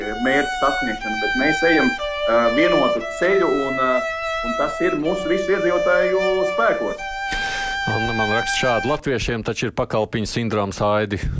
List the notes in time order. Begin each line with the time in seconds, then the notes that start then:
0.00 F#5
1.00 G5
1.99 D5
3.00 E5
5.05 D5
6.97 G5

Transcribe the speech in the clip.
mērķa sasniegšanu, bet mēs ejam vienotu ceļu, un, un tas ir mūsu visu iedzīvotāju spēkos. Anna man raksta šādi: Latviešiem taču ir pakalpiņu sindroms aidi.